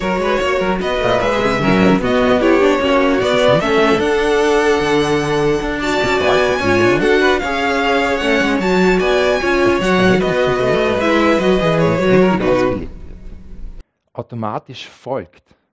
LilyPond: <<
  \new Staff \with { instrumentName = "violin" } { \time 4/4 \tempo 4 = 150 cis''2 dis''4 e''4~ | e''4 dis''4 cis''2 | d''4 e''4 fis''2~ | fis''2~ fis''8 a''4 gis''8~ |
gis''4. fis''4 f''4.~ | f''8 fis''4 a''4 gis''4.~ | gis''8 fis''4 dis''2 e''8~ | e''8 dis''4 cis''4. b'4 | }
  \new Staff \with { instrumentName = "violin" } { \time 4/4 ais'8 b'8 cis''8 ais'8 b'2 | ais'4 fis'4 g'4 fis'4~ | fis'4 a'2.~ | a'2~ a'8 d''4.~ |
d''8 cis''4 a'8 b'8 cis''4.~ | cis''2~ cis''8 d''4 cis''8~ | cis''4. b'2~ b'8~ | b'2~ b'8 ais'8 fis'4 | }
  \new Staff \with { instrumentName = "viola" } { \time 4/4 fis'2. gis'4 | cis'4 b4 e'8 d'8 cis'4 | b4 cis'4 d'2~ | d'2~ d'8 fis'4.~ |
fis'8 f'4 fis'4 gis'4.~ | gis'8 cis'4 fis'2 f'8~ | f'8 fis'2. e'8~ | e'8 fis'8 gis'4 fis'8. e'16 dis'4 | }
  \new Staff \with { instrumentName = "cello" } { \time 4/4 fis8 gis8 ais8 fis8 b8 a8 gis4 | fis4 b2 ais4 | b4 a4 d'2 | d2 d'4 cis'8 b8~ |
b8 cis'8 d'4. cis'4.~ | cis'8 a8 gis8 fis4 b4 cis'8~ | cis'8 fis4 b4 a4 gis8~ | gis8 fis8 e4 fis4 b,4 | }
>>